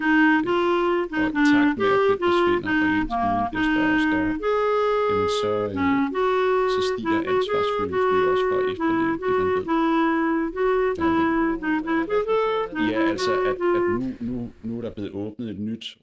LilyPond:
\new Staff \with { instrumentName = "clarinet" } { \time 4/4 \tempo 4 = 137 dis'4 f'4. dis'8 d'4 | g'4 f'4 dis'4 ais4 | dis'2 gis'2~ | gis'4 cis'4 fis'2 |
e'8 fis'8 gis'4 fis'2 | e'4 fis'4 e'2 | fis'4 e'4. dis'8 e'8 gis'8 | a'4 dis'8 e'8 fis'4 f'4 | }